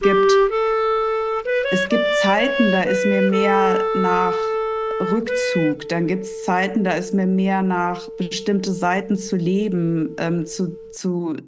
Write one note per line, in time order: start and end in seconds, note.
0.01 0.49 G4
0.49 1.44 A4
1.45 1.64 B4
1.64 1.88 C#5
1.89 2.37 D5
2.37 2.84 C#5
2.85 3.31 B4
3.31 5.21 A4
5.26 5.74 B4
5.74 10.97 A4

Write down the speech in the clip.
gibt, es gibt Zeiten, da ist mir mehr nach Rückzug. Dann gibt es Zeiten, da ist mir mehr nach bestimmte Seiten zu leben, ähm, zu, zu